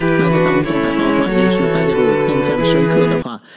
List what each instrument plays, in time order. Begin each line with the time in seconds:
0.00 cello E3, viola E4, violin G4 B4
0.31 viola D4, violin F#4
0.63 cello A3, viola C#4, violin E4 C#5
0.96 cello G#3
1.25 cello F#3, viola F#4, violin A4
1.60 cello E3
1.92 cello D3, violin B4
2.57 cello E3, viola E4, violin G#4
2.92 viola B3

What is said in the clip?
那这当中还包括，就是说大家如果印象深刻的话，